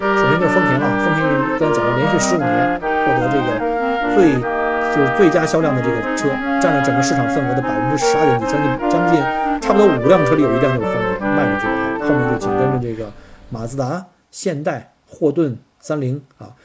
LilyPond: <<
  \new Staff \with { instrumentName = "flute" } { \time 4/4 \tempo 4 = 150 d''2 ais'4 c''4 | d''4 dis''4 f''4 g''4 | f''8 g''16 gis''16 f''4.~ f''16 dis''4~ dis''16~ | dis''1 |
f''2~ f''8 fis''8 gis''4 | g''4 gis''4 f''4 g''4 | f''8 dis''8 d''4 e''4 d''8 c''8 | b'4 a'2 g'4 | }
  \new Staff \with { instrumentName = "oboe" } { \time 4/4 ais'4 a'4 g'4. a'8 | ais'2 gis'4 g'4 | c''4 ais'4. gis'8 g'4~ | g'2 gis'2~ |
gis'1 | cis''4 c''4 ais'2 | c''4 d''4 c''4 a'4 | g'2 fis'4 d'4 | }
  \new Staff \with { instrumentName = "clarinet" } { \time 4/4 g'4 d'2 dis'4 | f'4 ais8 c'8 d'4 dis'4~ | dis'4. c'8 d'4 ais4~ | ais2 c'8 cis'8 dis'8 c'8 |
cis'2. dis'4 | ais'4 dis'4 f'4 dis'8 d'8 | c'4 g'2 a'4 | d'4 e'4 d'8 c'8 b4 | }
  \new Staff \with { instrumentName = "bassoon" } { \time 4/4 g4 fis4 g4 c'4 | ais8 gis8 g4 f4 dis4 | gis4 ais4 ais,4 dis4~ | dis2 gis8 ais8 c'8 gis8 |
cis'4 cis4 cis'4 c'4 | ais4 c'4 d'4 dis'4 | a4 b4 c'4 fis4 | g4 c4 d4 g,4 | }
>>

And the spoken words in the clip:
首先就是丰田了，丰田已经刚才讲过，连续十五年获得这个最就是最佳销量的这个车，占了整个市场份额的百分之十八点几，将近将近差不多五辆车里有一辆就是丰田卖出去的哈，后面就紧跟着这个马自达、现代、霍顿、三菱啊。